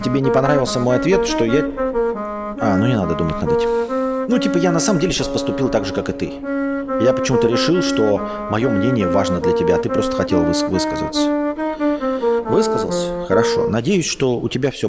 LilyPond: \new Staff \with { instrumentName = "bassoon" } { \time 4/4 \tempo 4 = 140 gis8 ais8 c'8 gis8 cis'8 ais8 dis'8 cis'8 | c'8 ais8 gis4 cis'4 gis4 | ais4 c'4 cis'2 | cis2. cis'4 |
c'4 ais8 c'8 cis'4 gis4 | cis'4 c'4 ais4 c'4 | d'4 dis'4 d'4 dis'8 d'8 | c'8 ais8 a4 f4 ais4 | }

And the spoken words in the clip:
тебе не понравился мой ответ, что я... А, ну не надо думать над этим. Ну, типа, я на самом деле сейчас поступил так же, как и ты. Я почему-то решил, что мое мнение важно для тебя, а ты просто хотел выс- высказаться. Высказался? Хорошо. Надеюсь, что у тебя все